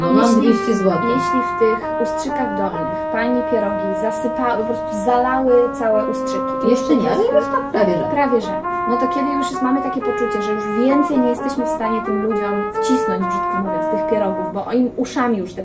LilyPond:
\new Staff \with { instrumentName = "trombone" } { \time 4/4 \tempo 4 = 132 c'4 g'4 f'2 | dis'4 d'4 dis'2~ | dis'1 | cis'4 c'2. |
cis'4 dis'4 cis'8 dis'8 f'4~ | f'4 fis'4 gis'2 | f'8 dis'8 cis'8 dis'8 f'8 g'8 gis'4 | a'4 f'4 dis'2 | }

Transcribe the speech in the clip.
no mam Jeśli- 200 zł. Jeśli w tych ustrzykach dolnych pani pierogi zasypały, po prostu zalały całe ustrzyki. Jeszcze nie, ale już tam prawie że. Prawie że. No to kiedy już jest, mamy takie poczucie, że już więcej nie jesteśmy w stanie tym ludziom wcisnąć, brzydko mówiąc, tych pierogów, bo im uszami już te